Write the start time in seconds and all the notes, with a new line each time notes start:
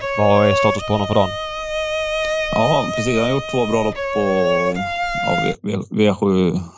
0.00 C#5
0.78 D#5
3.95 C#5
4.75 F5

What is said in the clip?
Vad är status på honom för dagen? Ja, precis. Han har gjort två bra lopp på ja, V- V- V7